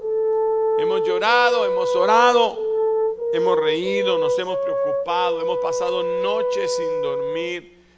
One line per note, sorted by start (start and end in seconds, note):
0.00 1.25 A4
1.25 2.51 B4
2.53 3.16 A4
3.18 3.81 A#4
3.82 4.42 B4
4.42 5.05 C#5
5.06 7.56 B4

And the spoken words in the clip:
Hemos llorado, hemos orado, hemos reído, nos hemos preocupado, hemos pasado noches sin dormir,